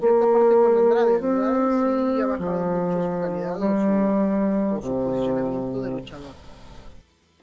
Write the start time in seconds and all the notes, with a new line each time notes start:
0.00 A#3
1.20 C4
2.38 F3
3.58 G3
4.81 C3